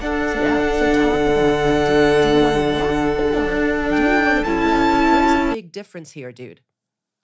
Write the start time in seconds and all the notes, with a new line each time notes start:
0.00 D4 A4 F#5
1.13 D3
3.32 D4
3.90 G5
4.44 C#4 E4 A5